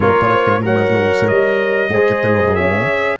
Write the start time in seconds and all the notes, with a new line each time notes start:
0.00 A#3 F4 A#4 C#5
0.32 C5
0.61 F#3 A#4 C#5 F#5
1.27 G3 D#5
1.91 G#3 G#4 C5
2.54 C#4 C#5 E5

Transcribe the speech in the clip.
luego para que alguien más lo use porque te lo robó.